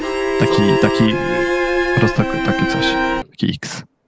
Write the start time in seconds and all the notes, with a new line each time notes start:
0.00 E4 G4 C5 A#5
1.08 F4 G#5
2.16 C4 E4 G5
2.71 A#4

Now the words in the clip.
Taki, taki y, prosto, takie coś, taki X.